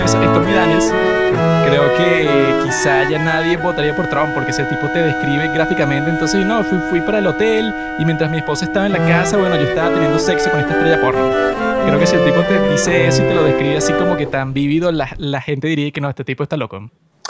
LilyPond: <<
  \new Staff \with { instrumentName = "clarinet" } { \time 4/4 \tempo 4 = 135 a'4 cis''4 dis''4 e''4 | dis''4 e''4 a''4 gis''4 | fis''1~ | fis''1~ |
fis''1 | e''4 d''4 e''4 fis''4 | g''4 e''4 f''8 e''8 d''4~ | d''4 c''2 d''4 | }
  \new Staff \with { instrumentName = "horn" } { \time 4/4 e'4 a'2 b'4~ | b'4 gis'4 fis'4 b'4~ | b'1~ | b'1~ |
b'1~ | b'2 a'2 | g'2 c''2 | b'4 g'2. | }
  \new Staff \with { instrumentName = "cello" } { \time 4/4 cis'4 e'4 fis'4 gis'4 | fis'4 e'4 fis'4 e'4 | dis'1~ | dis'1~ |
dis'1 | g'4 fis'4 e'4 d'4~ | d'4 c'8 d'8 c'4 a'4 | g'8 f'8 e'2 d'4 | }
  \new Staff \with { instrumentName = "double bass" } { \time 4/4 a,4 a4 fis4 e4 | b4 cis'4 dis'4 e'4 | b1~ | b1~ |
b1 | e4 b4 cis'4 d'4 | b4 c'8 b8 a8 g8 f4 | g4 c4 c'4 b4 | }
>>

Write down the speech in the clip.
esa, Stormy Daniels, creo que quizá ya nadie votaría por Trump, porque si el tipo te describe gráficamente, entonces yo no, fui, fui para el hotel y mientras mi esposa estaba en la casa, bueno, yo estaba teniendo sexo con esta estrella porno creo que si el tipo te dice eso y te lo describe así como que tan vívido, la, la gente diría que no, este tipo está loco.